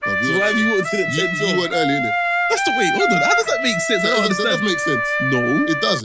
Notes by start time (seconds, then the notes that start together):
0.02 D5
0.84 E5
1.71 F5
2.56 G5
2.99 F5
3.45 E5
4.29 D5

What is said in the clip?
Well, so why have you walked in at 10, You, 12? you weren't early, innit? That's the way. Hold on. How does that make sense? I don't That, that does make sense. no. It does.